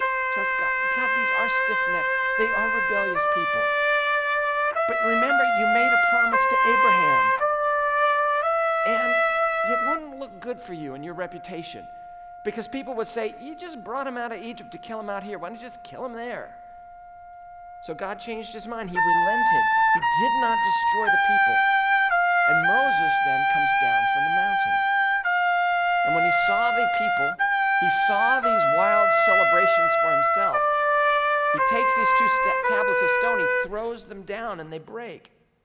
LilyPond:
\new Staff \with { instrumentName = "trumpet" } { \time 4/4 \tempo 4 = 57 c''2. d''4~ | d''8 e''8 f''4 c''4 d''4 | e''4. f''2~ f''8~ | f''1~ |
f''2 a''4 ais''4 | g''4 f''8 g''2~ g''8 | f''2 g''4 e''4~ | e''4 d''4 c''4 b'4 | }